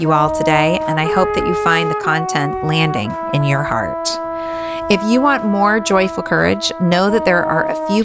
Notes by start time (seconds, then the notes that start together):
0.00 D#4
1.04 G#4
2.03 F#4
3.03 E4
7.03 D#4